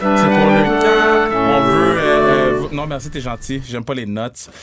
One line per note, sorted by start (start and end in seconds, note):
0.00 0.66 G3
0.00 1.29 D4
0.00 0.66 B4
0.00 0.30 E5
0.30 0.46 F#5
0.48 0.63 G5
0.63 1.30 A3
0.63 1.64 A4
0.63 1.29 F#5
1.29 1.96 A2
1.29 1.95 C#4
1.29 1.94 E5
1.64 1.97 G4
1.94 2.64 D3
1.94 2.65 A3
1.94 2.65 F#4
1.94 2.60 D5